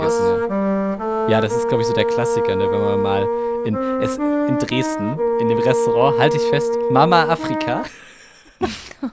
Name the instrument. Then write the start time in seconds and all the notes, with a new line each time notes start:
bassoon
0.00 A#3
0.48 G3
0.98 A3
1.48 A#3
3.71 C4
4.17 D4
4.70 D#4
5.16 A#3
7.37 D#4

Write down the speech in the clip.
Gegessen, ja. Ja. das ist, glaube ich, so der Klassiker, ne? wenn man mal in, es, in Dresden, in dem Restaurant, halte ich fest, Mama Afrika.